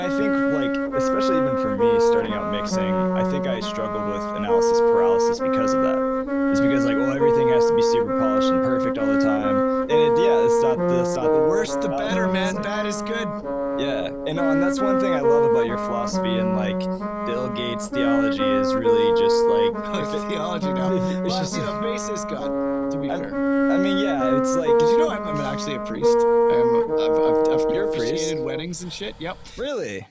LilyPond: \new Staff \with { instrumentName = "bassoon" } { \time 4/4 \tempo 4 = 67 cis'4 c'4 ais8 gis8 fis4 | gis4 ais4 c'4 cis'4 | ais4 c'4 cis'8 c'8 ais4 | f8 dis8 cis8 fis8 gis4 cis4 |
cis'8 c'8 ais8 gis8 fis4 gis4 | cis'8 c'8 ais4 gis4 fis4 | gis4 cis4 cis'4 c'8 ais8 | gis4 ais4 dis2 | }